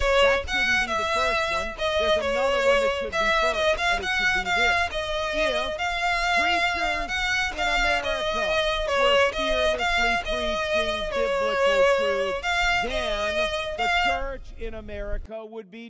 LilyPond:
\new Staff \with { instrumentName = "violin" } { \time 4/4 \tempo 4 = 135 cis''4 fis''4 e''2 | dis''4 cis''2 e''4 | dis''8 f''8 fis''4 f''4 dis''4~ | dis''4 f''2. |
fis''4 f''4 dis''2 | cis''4 dis''4 f''4 dis''4~ | dis''4 cis''2. | f''4 dis''2 f''4 | }